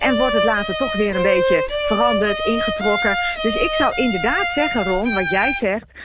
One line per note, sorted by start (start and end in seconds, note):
0.01 0.54 D5
0.54 1.10 D#5
1.12 1.68 C5
1.69 2.23 D5
2.23 2.79 D#5
2.79 3.35 F5
3.35 3.91 D#5
3.91 5.03 F5
5.04 5.60 G5